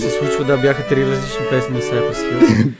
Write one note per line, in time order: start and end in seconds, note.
0.00 0.22 D4
0.00 0.43 F#4
0.00 0.42 A4
0.00 0.21 D5
0.21 0.41 C#4
0.21 0.41 E5
0.41 0.63 B3
0.41 1.29 B4
0.41 1.28 D5
0.41 0.84 F#5
0.64 0.85 A3
0.86 1.27 G3
0.86 1.72 E5
1.27 1.70 A3
1.27 1.71 A4
1.27 1.71 C#5
1.71 2.12 D3
1.71 2.13 F#4
1.71 2.14 A4
1.71 2.11 D5
2.11 2.55 C#4
2.11 2.56 E4
2.11 2.34 G#4
2.11 2.54 E5
2.34 2.55 A#4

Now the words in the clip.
се случва, да, бяха три различни песни на Cypress Hill.